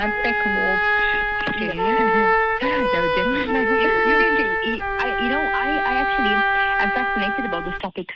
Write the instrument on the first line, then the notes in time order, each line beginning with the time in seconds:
oboe
0.00 G#4
1.76 A4
2.60 B4
3.47 A4
4.79 G4